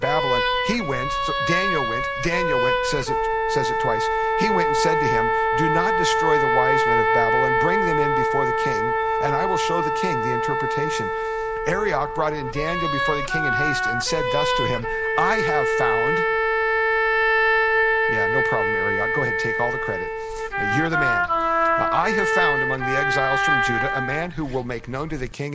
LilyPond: \new Staff \with { instrumentName = "oboe" } { \time 4/4 \tempo 4 = 79 b'4 cis''2 b'4 | a'1~ | a'1~ | a'1~ |
a'8 cis''4 fis'4 b'4 a'8~ | a'1~ | a'2. g'8 f'8 | e'4 a'4 g'2 | }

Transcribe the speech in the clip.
Babylon. He went, so Daniel went, Daniel went, says it says it twice. He went and said to him, Do not destroy the wise men of Babylon, bring them in before the king, and I will show the king the interpretation. Arioch brought in Daniel before the king in haste and said thus to him, I have found. Yeah, no problem, Arioch. Go ahead, take all the credit. You're the man. Uh, I have found among the exiles from Judah a man who will make known to the king